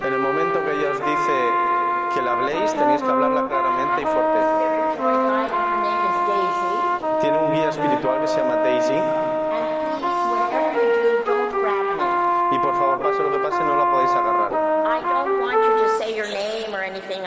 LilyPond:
\new Staff \with { instrumentName = "trombone" } { \time 4/4 \tempo 4 = 120 g'2 f'2~ | f'4 dis'8 d'8 c'4 f'4 | dis'2 c'4 f'4~ | f'2 dis'4. d'8 |
dis'1 | f'4 dis'8 ais'4 gis'8 g'4 | f'2 g'4 f'4~ | f'4 dis'4 f'8 g'8 a'4 | }